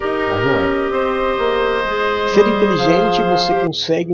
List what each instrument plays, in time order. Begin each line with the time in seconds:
0.00 bassoon D#4, clarinet G4, oboe A#4, flute D#5
0.45 bassoon C#4
0.90 bassoon C4, oboe C5
1.38 bassoon A#3
1.84 bassoon G#3, clarinet G#4
2.31 bassoon G3
2.77 bassoon F3, flute F5
3.47 clarinet G4